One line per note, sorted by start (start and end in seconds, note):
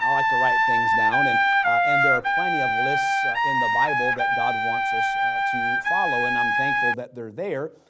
0.00 1.11 A5
1.11 1.63 G5
1.63 2.19 F5
2.23 3.34 G5
3.34 3.87 A#5
3.87 4.15 G#5
4.18 5.84 G5
5.84 6.94 G#5